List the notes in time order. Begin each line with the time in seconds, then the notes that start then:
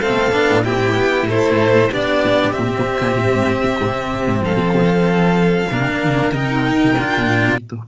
0.00 A3 C4 A4 F5
0.31 B3 D4
0.63 C4 E4 G4 G5
0.94 B3
1.27 A3 A4 C5
1.91 B3 D4 G4 D5
2.52 C4 E5
3.79 C3
4.40 F3 A4 F5
5.71 A#3 D4 A#4
6.31 D#4 G5
6.96 D4 F4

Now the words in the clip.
tantos followers que se hayan hecho hasta cierto punto carismáticos o genéricos, no, no tiene nada que ver con méritos,